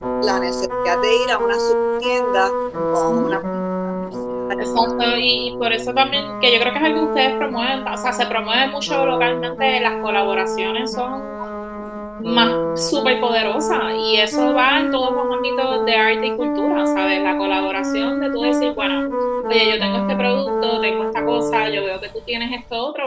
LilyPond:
\new Staff \with { instrumentName = "bassoon" } { \time 4/4 \tempo 4 = 88 b,4 b4 ais4 b4 | e4 fis4 b,2~ | b,4 gis4 a4 gis4~ | gis4 e4 a2 |
gis2 e4 a4~ | a4 d'8 cis'8 b4 a4 | d'2 cis'4 d'8 cis'8 | b8 a8 g4 a4 d4 | }